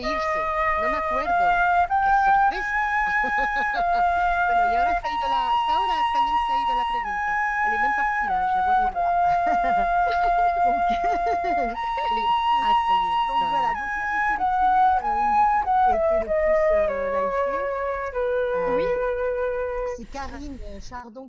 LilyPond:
\new Staff \with { instrumentName = "flute" } { \time 4/4 \tempo 4 = 96 dis''2 f''4 g''4 | gis''2 f''2 | ais''2.~ ais''16 gis''8.~ | gis''4~ gis''16 fis''4 f''4.~ f''16~ |
f''2~ f''8. ais''4~ ais''16~ | ais''2 gis''4 fis''4 | gis''4 fis''8 e''8 dis''4 cis''4~ | cis''4 b'2. | }